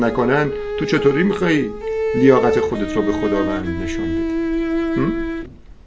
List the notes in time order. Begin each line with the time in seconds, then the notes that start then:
0.01 G#4
1.81 A4
2.72 D#4
3.64 E4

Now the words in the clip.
نکنند تو چطوری می‌خوای لیاقت خودت را به خداوند نشان بدی؟